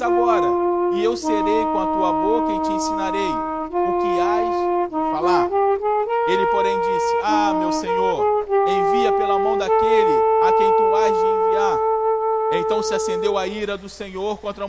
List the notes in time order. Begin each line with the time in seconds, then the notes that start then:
0.00 F4
1.19 D#4
3.69 F4
4.89 D#4
5.18 F4
5.48 G4
5.78 G#4
6.05 A#4
7.25 D#4
7.84 A#4
8.14 G#4
8.46 G4
9.64 A4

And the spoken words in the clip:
agora, e eu serei com a tua boca e te ensinarei o que hás de falar. Ele, porém, disse: Ah, meu Senhor, envia pela mão daquele a quem tu hás de enviar. Então se acendeu a ira do Senhor contra